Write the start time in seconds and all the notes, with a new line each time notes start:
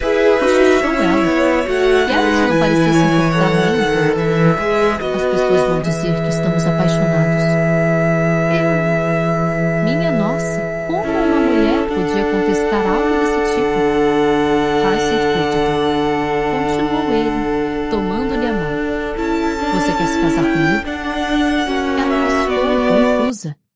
0.00 E4 G#4 B4 E5
0.38 D#4 F#4
0.81 C#4 E4 C#5
1.24 B3
1.64 A3 F#4 F#5
2.07 G#3 D#4 B4
2.49 E3 E4 G#5
2.93 C#5
3.30 A4 F#5
3.74 D#3 B4
4.16 E3 E5
4.57 G#3 G#4
5.00 B3 F#4 D#5
5.81 E3 G#4 E5
11.03 C#4 E4 A4
11.88 D4 F#5
13.58 D3
18.32 D4
19.16 C#4 E4 A5
19.60 D4
19.98 E4
20.42 G5
20.84 D4 F#5
21.65 A#3 C#4 F#4
22.09 E5
22.46 B3 D5